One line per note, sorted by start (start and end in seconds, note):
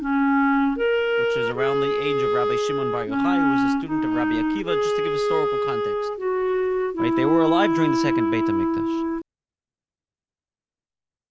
0.00 0.76 C#4
0.76 1.53 A#4
1.54 3.06 G#4
3.06 3.83 C#4
3.84 4.61 D#4
4.64 6.17 G#4
6.17 6.94 F#4
6.94 9.22 E4